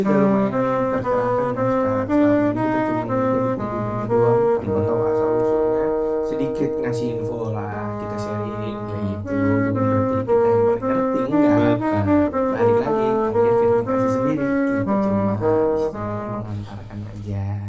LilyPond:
\new Staff \with { instrumentName = "bassoon" } { \time 4/4 \tempo 4 = 117 g4 c'4 b4 c'4 | d'4 dis'4 c'4 gis4 | ais4 dis2.~ | dis2. gis4~ |
gis2 cis'4 c'4 | ais4 c'4 d'4 dis'8 d'8 | c'8 ais8 a4 ais4 c'4 | cis'4 g4 dis4 gis4 | }